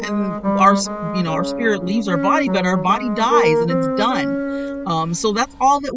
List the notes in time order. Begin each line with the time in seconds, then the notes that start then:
0.00 G#3
0.42 G3
0.83 G#3
1.24 C#3
2.04 C#4
2.45 F#3
2.85 G#3
3.29 A#3
3.67 C4
4.07 C#4